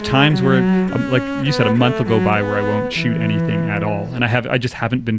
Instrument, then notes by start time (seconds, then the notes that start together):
cello
0.00 G#3
0.32 F#3
0.88 C#4
1.46 B3
1.77 A3
2.06 F#3
2.33 B3
2.95 E3